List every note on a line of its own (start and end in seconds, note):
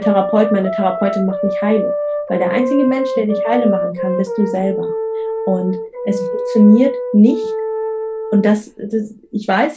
0.00 0.63 D5
0.63 1.29 E5
1.29 2.27 D5
2.27 3.26 C5
3.28 3.94 D5
3.95 4.26 C5
4.26 4.59 A#4
4.60 5.92 A4
5.93 7.24 B4
7.24 8.56 A4